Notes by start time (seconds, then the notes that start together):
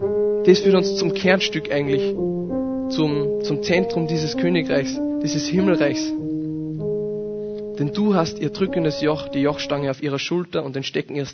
0.00 G#3
0.61 G3
1.22 G#3
1.84 G3
2.16 F3
2.49 C4
3.08 G#3
3.74 A#3
4.33 C4
4.93 D4
5.57 D#4
6.18 D#3
6.78 G#3
8.66 C#4